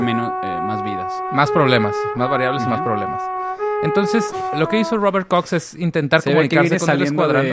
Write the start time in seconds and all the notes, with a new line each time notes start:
0.00 F#4
1.44 G#4
2.18 F#4
3.58 G#4
4.32 F#4
4.62 E4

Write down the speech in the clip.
menos, eh, más vidas. Más problemas, más variables y más problemas. Entonces, lo que hizo Robert Cox es intentar Se ve que comunicarse con el escuadrón.